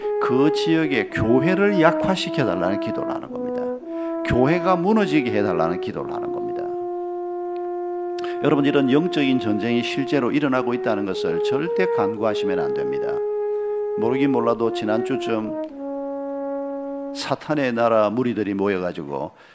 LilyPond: \new Staff \with { instrumentName = "horn" } { \time 4/4 \tempo 4 = 111 gis'4. fis'8 e'4 dis'4 | e'2 b4 e'4~ | e'4 fis'2 f'4~ | f'1~ |
f'2.~ f'8 fis'8~ | fis'8 gis'4 ais'4 gis'4.~ | gis'2. f'8 fis'8 | f'8 dis'8 cis'2. | }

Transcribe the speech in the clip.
그 지역의 교회를 약화시켜 달라는 기도를 하는 겁니다. 교회가 무너지게 해 달라는 기도를 하는 겁니다. 여러분 이런 영적인 전쟁이 실제로 일어나고 있다는 것을 절대 간과하시면 안 됩니다. 모르긴 몰라도 지난주쯤 사탄의 나라 무리들이 모여가지고